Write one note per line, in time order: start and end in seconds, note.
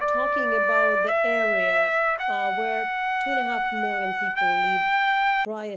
0.00 1.08 D5
1.08 2.17 E5
2.19 4.36 F#5
4.36 5.45 G5